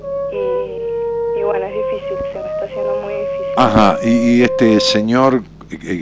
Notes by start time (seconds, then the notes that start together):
0.00 C#5
0.32 B4
0.66 A#4
1.68 C5
1.99 C#5
2.34 D#5
2.69 C5
3.02 C#5
4.37 C5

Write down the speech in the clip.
y, y bueno, es difícil, se me está haciendo muy difícil. Ajá, y, y este señor eh,